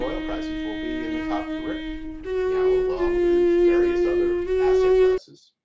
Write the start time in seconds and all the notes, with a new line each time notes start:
0.00 D#4
2.24 F#4
2.98 F4
4.46 F#4